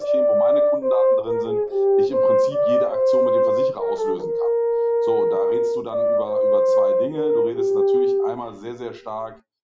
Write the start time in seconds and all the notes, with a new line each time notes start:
0.00 D5
0.81 C5
1.26 A#4
1.46 G#4
1.70 G4
2.10 C5
2.51 D5
2.90 C5
3.78 A#4
3.97 A4
4.20 A#4
5.91 D5
6.27 C5
7.14 A#4
7.54 G4